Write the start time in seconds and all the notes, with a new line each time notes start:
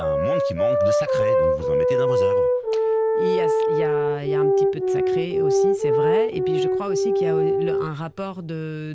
0.00 C#5
0.56 D5
1.06 C5
1.59 B4
2.63 A4
4.22 G4
4.75 F#4
5.29 G4
5.78 A4
6.31 F#4
6.84 G4